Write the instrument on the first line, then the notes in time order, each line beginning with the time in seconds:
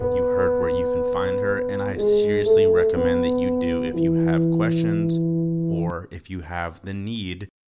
tuba
0.00 B3
1.96 G#3
2.45 A3
2.95 B3
3.93 E3